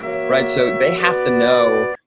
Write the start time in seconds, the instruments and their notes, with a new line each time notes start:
0.00 double bass A#3, horn F#4 C#5, trumpet E5
0.98 double bass B3, horn B4, trumpet D5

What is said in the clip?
right? So they have to know